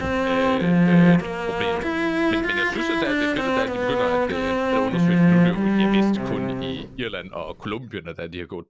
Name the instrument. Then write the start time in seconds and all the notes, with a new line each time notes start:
cello
0.00 C4
0.60 F3
1.19 A#3
1.82 E4
2.43 F4
2.76 E4
3.06 D4
3.36 C4
3.67 B3
4.31 C4
4.91 F3
5.54 G3
6.15 C3